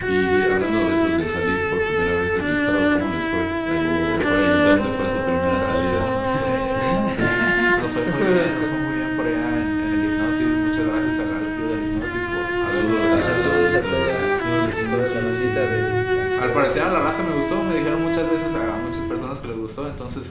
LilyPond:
\new Staff \with { instrumentName = "cello" } { \time 4/4 \tempo 4 = 100 fis'4 e'4 a'2 | d'4 e'2 d'4 | c'1 | f'4 dis'2.~ |
dis'1 | f'4. e'8 f'4 ais'8 g'8 | e'8 a'16 g'16 fis'2. | e'1 | }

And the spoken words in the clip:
Y hablando de eso, de salir por primera vez del estado, ¿cómo les fue ahí Oh, afuera? ¿Y dónde fue su primera ¿Sabes salida? cómo Nos fue, nos fue, muy bien, nos fue muy bien por allá en, en el hipnosis. Muchas gracias al, al crew del hipnosis por Saludos a, Saludos a todos. Todos los Toda himnos. la bandita del... Al parecer a la raza me gustó, me dijeron muchas veces a muchas personas que les gustó, entonces